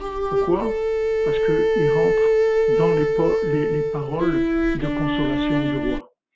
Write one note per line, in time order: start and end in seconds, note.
0.00 0.60 G4
0.60 4.19 A4
4.19 4.79 E4
4.81 6.01 D4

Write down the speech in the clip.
Pourquoi? Parce qu'ils rentrent dans les, les, les, paroles de consolation du roi.